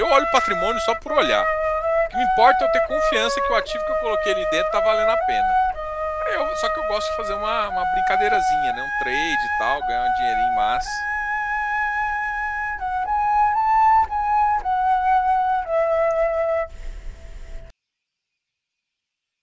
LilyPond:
\new Staff \with { instrumentName = "flute" } { \time 4/4 \tempo 4 = 115 e''2 dis''4. e''8 | fis''4 e''8 dis''8 cis''4 dis''4~ | dis''4 e''4 fis''4 dis''4~ | dis''2~ dis''8. fis''4~ fis''16~ |
fis''8. gis''2 fis''4~ fis''16~ | fis''8. gis''2.~ gis''16~ | gis''8 fis''8 gis''4 a''4 gis''4 | fis''2 e''2 | }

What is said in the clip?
Eu olho o patrimônio só por olhar. O que me importa é eu ter confiança que o ativo que eu coloquei ali dentro tá valendo a pena. Eu, só que eu gosto de fazer uma, uma brincadeirazinha, né? Um trade e tal, ganhar um dinheirinho massa.